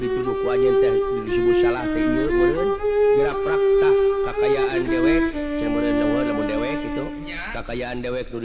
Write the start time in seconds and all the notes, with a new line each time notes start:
0.00 F#4
0.24 G4
1.26 F4
1.77 D#4
2.28 F4
2.56 G4
2.79 G#4
3.31 G4
4.33 G#4
4.56 G4
4.72 F4
4.85 E4
5.33 D4